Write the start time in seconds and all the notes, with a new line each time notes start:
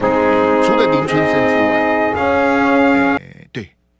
0.00 G#3 C4 D#4 G#4
1.05 C4 D#4 G#4 D#5
2.15 C#4 F5